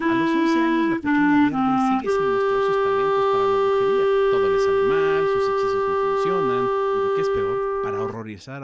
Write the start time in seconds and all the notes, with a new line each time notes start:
0.00 E4
1.03 D4
1.50 C4
2.03 G4